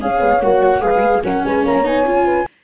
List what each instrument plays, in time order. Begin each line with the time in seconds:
0.00 tuba C#4, viola G#4, horn C#5, flute F5
0.19 tuba B3
0.41 tuba A#3, viola F#4, flute F#5
0.79 tuba G#3, viola G#4, horn B4, flute F5
1.23 tuba F#3, viola C#4, horn A#4, flute F#5
1.44 tuba G#3, horn B4, flute G#5
1.63 tuba A#3, horn C#5, flute A#5
1.83 tuba B3, viola D#4, flute G#5
2.04 tuba C#4, viola F4
2.25 horn B4